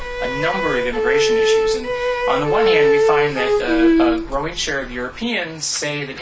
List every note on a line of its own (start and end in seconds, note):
0.00 0.91 B4
0.92 1.83 A4
1.83 2.43 B4
2.43 3.34 A4
3.35 3.65 G#4
3.66 4.27 E4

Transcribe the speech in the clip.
a number of immigration issues. And on the one hand, we find that uh, a growing share of Europeans say that